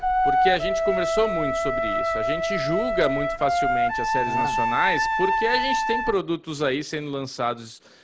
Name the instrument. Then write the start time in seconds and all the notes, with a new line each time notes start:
flute
0.00 F#5
0.59 E5
3.38 F5
3.88 A5